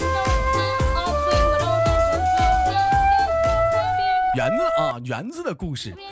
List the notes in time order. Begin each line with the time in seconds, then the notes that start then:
0.00 C5
1.10 D5
1.65 E5
2.17 F#5
2.73 G5
3.27 E5
3.81 F#5
4.38 E5